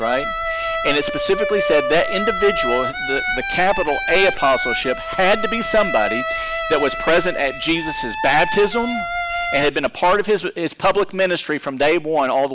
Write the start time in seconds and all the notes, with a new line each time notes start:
0.00 E5
0.99 D5
1.96 E5
2.93 F#5
3.40 G5
3.68 A5
3.87 G5
4.37 F#5
4.83 E5
7.73 A5
8.70 F5